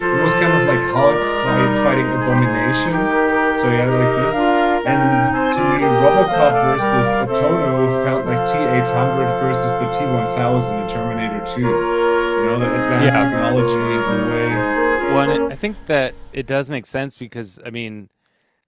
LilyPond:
<<
  \new Staff \with { instrumentName = "flute" } { \time 4/4 \tempo 4 = 124 c''2 d''4 dis''8 d''8 | c''2 ais'2 | dis''4 f''4 g''4 gis''4 | g''4 f''4 g''8 f''8 e''4~ |
e''4 f''2.~ | f''1 | cis''2 dis''4 f''8 dis''8 | cis''2 c''4 ais'8 c''16 cis''16 | }
  \new Staff \with { instrumentName = "oboe" } { \time 4/4 a'2 ais'2~ | ais'8 gis'16 g'16 gis'4 g'2 | ais'2. c''8 d''8 | dis''4. d''4. c''4~ |
c''1~ | c''1 | ais'2 gis'2 | ais'2 gis'2 | }
  \new Staff \with { instrumentName = "clarinet" } { \time 4/4 f'2. dis'4~ | dis'1 | g'4 f'4 dis'4. f'8 | g'4 c''8 a'8 ais'4 a'4 |
g'4 a'2.~ | a'1 | f'2 dis'4 cis'8 dis'8 | f'4 dis'2 f'8 cis'8 | }
  \new Staff \with { instrumentName = "bassoon" } { \time 4/4 f2 ais8 gis8 g4 | gis4 gis,4 dis2 | dis'4 d'4 cis'4 c'4 | ais4 a4 g4 c'4 |
c4 f2.~ | f1 | ais2 c'4 cis'8 c'8 | ais8 gis8 g8 dis8 gis8 ais8 cis'8 ais8 | }
>>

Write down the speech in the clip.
it was kind of like Hulk fight, fighting Abomination. So yeah, like this. And to me, RoboCop versus Otomo felt like T800 versus the T1000 in Terminator 2. You know, the advanced Yeah. technology in a way. Well, and I think that it does make sense because I mean,